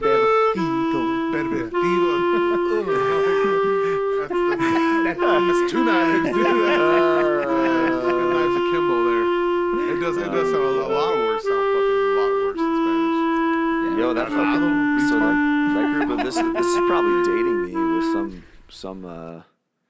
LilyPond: \new Staff \with { instrumentName = "clarinet" } { \time 4/4 \tempo 4 = 105 a'4 e'2 f'4~ | f'4 g'2~ g'8 f'8 | e'4 f'4 e'4 f'4~ | f'4 e'4 f'2~ |
f'2 g'4 a'4 | g'2 e'2~ | e'4 d'2.~ | d'8 e'8 f'2 e'4 | }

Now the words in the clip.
pero- Pervertido. Pervertido. Ugh. that's, that's, that's two knives, dude. That's, good knives akimbo there. It does. It does sound a, a lot of words sound fucking a lot worse in Spanish. Yeah. Yo, that Tarado, fucking so that, that group of this is this is probably dating me with some some uh